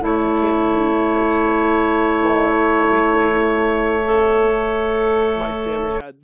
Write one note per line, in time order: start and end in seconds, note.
0.00 6.01 A3
0.00 4.00 E4
0.00 6.01 C#5
0.00 6.01 E5
4.05 6.01 A4